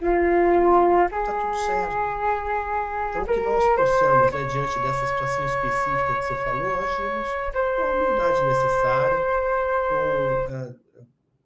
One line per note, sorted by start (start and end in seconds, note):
0.00 1.07 F4
1.11 3.25 G#4
3.27 3.76 A#4
3.76 4.30 C5
4.31 7.52 C#5
7.53 10.48 C5